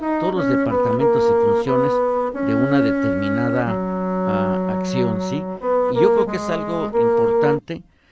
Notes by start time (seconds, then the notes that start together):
0.00 D#4
0.35 C#4
0.68 B3
0.98 A#3
1.65 B3
2.33 C#4
3.65 F#3
5.60 B3
5.93 A#3
6.26 G#3
6.91 A#3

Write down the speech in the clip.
todos los departamentos y funciones de una determinada ah, acción, ¿sí? Y yo creo que es algo importante